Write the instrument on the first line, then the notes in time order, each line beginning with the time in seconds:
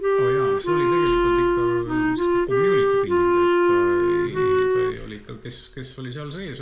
clarinet
0.00 G4
0.63 F4
1.85 D#4
2.16 F4
2.47 G4
3.07 F4
4.31 F#4